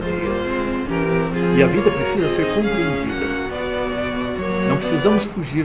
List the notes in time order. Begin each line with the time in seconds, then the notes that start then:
0.00 F3 G#3 F4 C5
0.21 G3 A#3
0.42 G#3 C4
0.86 E3 C#4 G4 A#4
1.08 C4
1.31 F3 F4 G#4
1.73 A#3 C#5
1.96 F#4 A#4
2.19 C4 F4 G#4 D#5
2.40 D#4
2.61 C#4 F5
3.06 A#3 F#4 F#5
3.49 B3 D5
3.91 B2
4.37 F#3 A#3 C#5
4.79 B3 D5
5.04 G4 B4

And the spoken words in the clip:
dia. E a vida precisa ser compreendida. Não precisamos fugir